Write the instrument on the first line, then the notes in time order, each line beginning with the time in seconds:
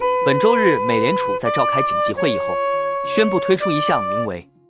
saxophone
0.00 B4
1.42 D5
2.14 C#5
3.59 D5